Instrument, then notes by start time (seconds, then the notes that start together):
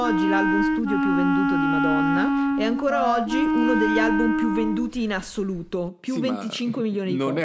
clarinet
0.00 D#4
0.81 C#4
2.85 A#3
3.26 D#4